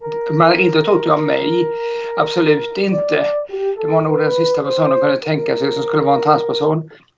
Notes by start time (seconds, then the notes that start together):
0.00 A#4
2.90 D5
3.49 G4
3.76 A4
4.05 B4
4.63 C5
5.22 A#4